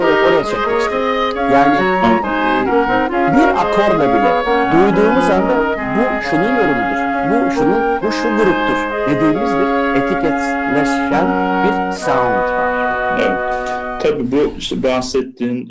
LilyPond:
<<
  \new Staff \with { instrumentName = "flute" } { \time 4/4 \tempo 4 = 135 dis''2. f''4 | ais''4 gis''4 fis''4 f''4 | dis''4 f''4 fis''4 gis''4 | dis''2 f''2~ |
f''4 g''4 gis''2 | dis''4 f''2.~ | f''4 fis''2 dis''4~ | dis''1 | }
  \new Staff \with { instrumentName = "oboe" } { \time 4/4 ais'4 c''8 cis''8 dis''4 cis''4~ | cis''4 c''4 ais'4 gis'8 ais'8 | c''4 cis''2 b'4 | ais'4 gis'2.~ |
gis'4 ais'4 c''2~ | c''4 cis''2 gis'4~ | gis'4 ais'2 fis'4~ | fis'1 | }
  \new Staff \with { instrumentName = "clarinet" } { \time 4/4 g'4 gis'2. | fis'8 f'8 dis'4 cis'8 dis'8 f'8 fis'8 | gis'2 cis'2~ | cis'4 c'4 cis'2~ |
cis'2 dis'2 | gis'2. cis'4~ | cis'2. b4~ | b1 | }
  \new Staff \with { instrumentName = "bassoon" } { \time 4/4 dis'4 gis8 ais8 c'4 cis'4 | fis4 gis4 ais8 c'8 cis'4 | gis4 cis'8 b8 ais8 gis8 fis8 f8 | fis8 dis8 gis4 cis2 |
cis'4 ais4 gis2~ | gis4 cis'2. | cis4 fis2 b4~ | b4 b,2. | }
>>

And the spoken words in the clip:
olarak oraya çekmek istiyorum. Yani e, bir akorla bile duyduğumuz anda bu şunun yorumudur, bu şunun bu şu gruptur dediğimiz bir etiketleşen bir sound var. Evet. Tabii bu işte bahsettiğin